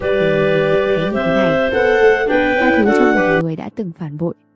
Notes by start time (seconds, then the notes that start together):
0.00 G3 G4 B4 D5
1.12 C4 C5 E5
1.70 B3 A4 F#5
2.00 A3
2.26 B3 D4 B4 G5
2.55 C#4 E4
2.84 D4 F#4 A4 F#5
3.13 G4 B4